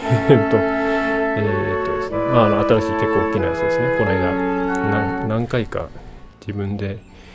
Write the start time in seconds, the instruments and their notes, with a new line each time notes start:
0.00 bassoon A3, clarinet C#4, oboe A4, flute E5
1.44 clarinet F#4, flute C#5
2.09 bassoon G#3, clarinet E4, oboe B4, flute D5
2.73 bassoon A3, oboe A4, flute C#5
3.37 bassoon E3, oboe G#4, flute B4
4.04 bassoon F#3, clarinet C#4, flute A4
4.66 oboe F#4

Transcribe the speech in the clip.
えっと、えっとですね、まあ、あの、新しい結構大きなやつですね。この間、何何回か自分で、